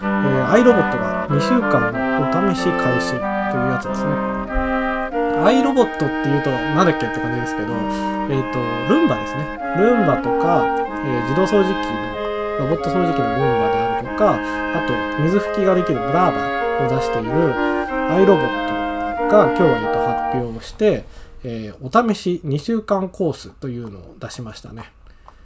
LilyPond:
<<
  \new Staff \with { instrumentName = "flute" } { \time 4/4 \tempo 4 = 94 b'2 c''8 d''8 e''4 | d''2 c''4 dis''4 | f''4 g''2. | ais''4 gis''2 f''4 |
g''4 gis''2 dis''4 | f''4 g''4 gis''2 | dis''4 f''2 g''4~ | g''4 f''2 g''4 | }
  \new Staff \with { instrumentName = "oboe" } { \time 4/4 d'2 e'8 f'8 g'8 e'8 | a'4 g'8 f'8 dis'4 g'4 | ais'1~ | ais'4 c''2 gis'4 |
ais'4 c''2. | cis''2 c''2~ | c''4 cis''4. c''8 ais'4 | c''2 ais'2 | }
  \new Staff \with { instrumentName = "clarinet" } { \time 4/4 g8 a8 b8 a8 g4 c'4~ | c'4 b4 g4 c'4 | d'4 dis'2.~ | dis'2. cis'4~ |
cis'4 dis'2 gis'4~ | gis'4 ais'4 dis'2 | gis'2. g'8 f'8 | dis'2 d'4 ais4 | }
  \new Staff \with { instrumentName = "bassoon" } { \time 4/4 g,4 g8 fis8 e8 d8 c4 | f4 g4 c4 c'4 | ais4 dis'2. | g4 gis2 cis'8 c'8 |
ais4 gis2. | cis'4 ais4 gis2~ | gis4 cis'4 ais4 dis'8 d'8 | c'8 ais8 gis4 ais4 dis4 | }
>>